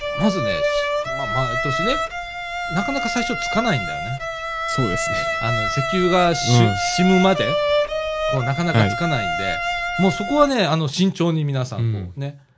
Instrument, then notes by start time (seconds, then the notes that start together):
violin
0.00 D5
1.04 E5
2.10 F5
4.19 E5
6.31 F5
7.34 D5
7.88 D#5
8.39 F5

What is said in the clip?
まずね、しまあ、毎年ねなかなか最初つかないんだよね。そうですね。あの石油がし、うん。染むまでこうなかなかつかないんで、もうそこはねあの慎重に皆さんこうね、